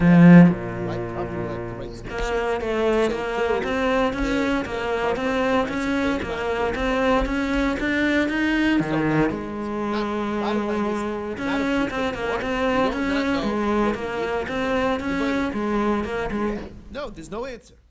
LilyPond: \new Staff \with { instrumentName = "cello" } { \time 4/4 \tempo 4 = 116 f4 ais,2. | ais4 a4 ais4 c'4 | cis'4 ais4 c'4 cis'4 | ais4 c'4 cis'4 d'4 |
dis'4 dis4 gis2~ | gis2 cis'4 c'8 ais8 | c'4 cis'4 gis4 ais4 | c'4 cis'4 gis4 ais8 gis8 | }